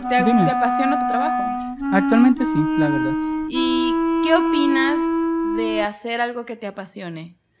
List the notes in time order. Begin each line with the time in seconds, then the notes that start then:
0.00 B3
1.76 C#4
2.34 D#4
3.50 E4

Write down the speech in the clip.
¿Te, ¿Te, apasiona tu trabajo? Actualmente sí, la verdad. ¿Y qué opinas de hacer algo que te apasione?